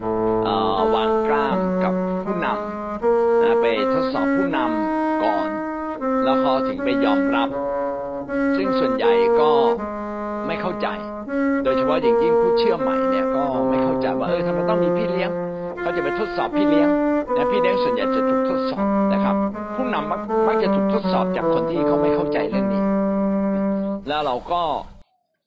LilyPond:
\new Staff \with { instrumentName = "bassoon" } { \time 4/4 \tempo 4 = 80 a,4 a4 fis4 gis4 | ais4 c'8 cis'8 dis'2 | c'4 cis'4 cis4 cis'8 c'8 | ais4 gis2 cis'8 c'8 |
ais4 c'4 c4 f4~ | f4 f'4 d'4 b4 | c'4 g4 gis4 a8 g8 | fis8 e8 d4 g2 | }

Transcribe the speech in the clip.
เอ่อวางกล้ามกับผู้นำนะไปทดสอบผู้นำก่อนแล้วเขาถึงไปยอมรับซึ่งส่วนใหญ่ก็ไม่เข้าใจโดยเฉพาะอย่างยิ่งผู้เชื่อใหม่เนี่ย ก็ไม่เข้าใจว่าเออทำไมต้องมีพี่เลี้ยงเขาจะไปทดสอบพี่เลี้ยงนะพี่เลี้ยงส่วนใหญ่จะถูกทดสอบนะครับผู้นำมักมักจะถูกทดสอบจากคนที่เขาไม่เข้าใจเรื่องนี้แล้วเราก็